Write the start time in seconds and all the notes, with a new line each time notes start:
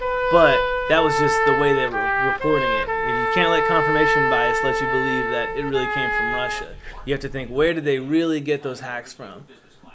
0.00 B4
0.95 A4
1.91 G4
2.39 C5
2.86 A4
5.73 G#4